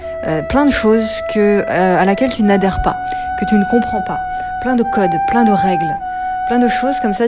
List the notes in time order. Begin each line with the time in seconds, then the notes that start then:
0.00 E5
2.37 F#5
4.78 G5
5.98 F#5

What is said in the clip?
euh, plein de choses que, à laquelle tu n'adhères pas, que tu ne comprends pas, plein de codes, plein de règles plein de choses comme ça.